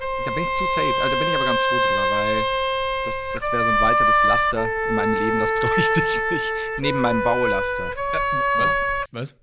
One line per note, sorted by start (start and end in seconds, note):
0.00 3.40 C5
3.41 4.54 D5
4.55 6.82 A4
6.82 7.96 B4
7.96 9.06 C#5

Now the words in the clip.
da bin ich zu safe. Also, da bin ich aber ganz froh drüber, weil das, das wäre so ein weiteres Laster in meinem Leben, das bräuchte ich nicht. Neben meinem Baulaster. Äh, was? Ja. Was?